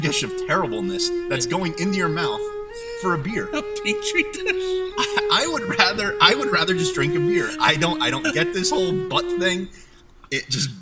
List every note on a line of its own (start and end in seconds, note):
0.00 0.23 G#4
0.23 0.50 F#4
0.53 1.62 F4
1.62 2.69 G#4
2.69 3.24 A#4
3.29 4.36 G#4
4.36 4.90 F#4
4.91 5.41 G#4
5.41 5.96 A#4
6.01 6.66 G#4
6.66 6.93 F#4
6.93 7.46 F4
7.46 8.28 D#4
8.30 8.56 F4
8.56 9.10 F#4
9.11 9.66 F4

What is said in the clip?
dish of terribleness that's going into your mouth for a beer. A petri dish. I would rather I would rather just drink a beer. I don't I don't get this whole butt thing. It just